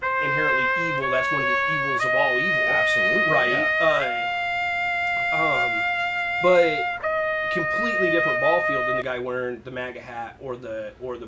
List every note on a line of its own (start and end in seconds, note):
0.01 1.00 C5
1.00 1.99 C#5
1.99 3.99 D#5
3.99 6.99 F5
7.02 9.02 D#5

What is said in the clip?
inherently evil, that's one of the evils of all evil. Absolutely. Right. Yeah. Uh, um, but completely different ball field than the guy wearing the MAGA hat or the or the